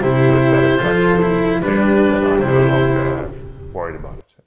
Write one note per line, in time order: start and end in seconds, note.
0.00 0.80 C3
0.00 0.78 E4
0.00 0.82 G4
0.00 1.61 C5
0.78 1.62 F3
0.78 1.18 F4
0.78 1.60 A4
1.22 1.61 E4
1.60 2.39 G3
1.60 2.41 D4
1.60 3.20 G4
1.60 2.39 B4
2.39 3.19 C3
2.39 3.21 E4
2.39 3.19 C5